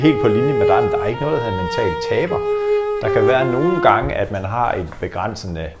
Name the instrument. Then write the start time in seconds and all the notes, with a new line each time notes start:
violin
0.00 G#4
1.13 A#4
2.28 G#4
3.03 G4
3.38 F4